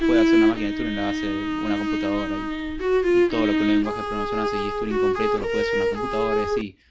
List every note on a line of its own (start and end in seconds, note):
0.00 0.53 E4
0.56 2.79 D#4
2.79 3.03 F#4
3.03 3.30 F4
3.30 3.83 D#4
3.84 4.89 G#4
4.90 5.14 F#4
5.14 5.41 G#4
5.43 5.94 A#4
5.94 6.60 G#4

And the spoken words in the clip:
puede hacer una máquina de Turing lo hace una computadora y, y todo lo que un lenguaje de programación hace y es Turing incompleto lo puede hacer una computadora y así.